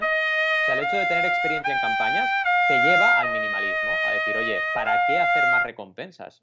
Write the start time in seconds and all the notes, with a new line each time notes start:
0.01 D#5
0.80 F5
1.63 G5
2.44 F5
3.22 D#5
4.85 F5